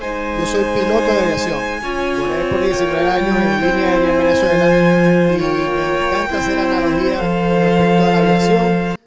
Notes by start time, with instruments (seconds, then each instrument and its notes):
0.00 cello G#3, viola D#4, violin C5 G#5
1.81 cello C#4, viola F4, violin C#5
2.25 cello C4
2.70 cello A#3, violin G5
3.19 cello G3
3.59 cello C4, viola E4, violin C5
4.03 violin G#5
4.48 cello F3, viola F4
5.39 cello A#3, violin C#5 G5
6.29 cello C4, viola E4, violin C5
7.17 cello F3, viola A4, violin F5